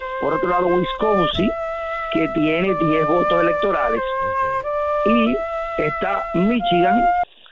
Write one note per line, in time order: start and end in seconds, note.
0.00 0.99 C5
0.99 1.32 D5
1.34 2.66 E5
2.66 3.96 D5
3.96 4.62 C5
4.62 5.25 D5
5.25 6.57 E5
6.59 7.23 F5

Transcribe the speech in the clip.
por otro lado, Wisconsin, que tiene 10 votos electorales. Y está Michigan,